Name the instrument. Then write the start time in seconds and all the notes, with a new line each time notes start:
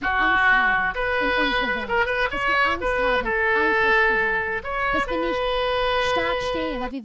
oboe
0.02 F#4
0.94 B4
1.88 A#4
2.05 B4
2.30 C#5
2.80 B4
3.24 A4
4.63 C#5
5.06 B4